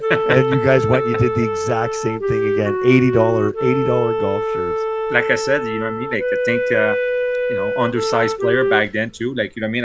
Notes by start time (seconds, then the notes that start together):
0.00 A4
2.20 G4
2.63 F#4
3.53 A4
6.18 B4
7.93 A4
8.38 G4